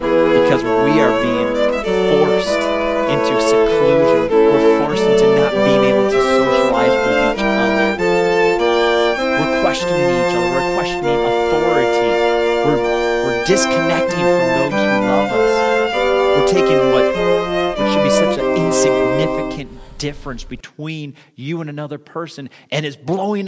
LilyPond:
<<
  \new Staff \with { instrumentName = "violin" } { \time 4/4 \tempo 4 = 98 gis'4 cis''4. d''16 e''16 d''4~ | d''4 cis''4 b'4 a'4 | d''2 e''4 f''4 | g''4 a''4 g''2 |
a''2 f''2~ | f''4 g''2 a''4 | g''8 f''2~ f''8 dis''8 d''8 | dis''4 d''4 c''2 | }
  \new Staff \with { instrumentName = "violin" } { \time 4/4 e'2. a'4 | b'4. a'4 gis'8 e'4 | a'4 g'2 c''4 | ais'4 a'4 d''4 c''4~ |
c''2 d''2~ | d''2 c''2 | b'4 c''4 d''4 c''4~ | c''4 b'4 g'2 | }
  \new Staff \with { instrumentName = "horn" } { \time 4/4 b4 a4 b4 fis'4 | e'2. cis'4 | a4 b4 c'4. d'8 | e'4 f'2 e'4 |
f'1~ | f'2 e'4 f'8 e'8 | d'4 a'4 g'2 | gis'8 f'8 d'8 dis'16 f'16 dis'2 | }
  \new Staff \with { instrumentName = "bassoon" } { \time 4/4 e4 a4 gis4 fis4 | gis4 a4 e4 a4 | fis4 g4 c'8 b8 a4 | g4 f4 ais4 c'4 |
f2 ais2~ | ais2 c'4 f4 | g4 a4 b4 c'4 | f4 g4 c2 | }
>>